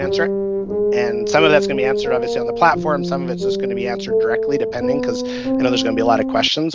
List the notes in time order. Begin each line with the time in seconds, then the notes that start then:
0.00 G3
0.68 G#3
1.36 G3
1.70 G#3
2.04 A#3
2.74 F3
3.39 G3
4.07 A3
4.80 B3
5.44 C4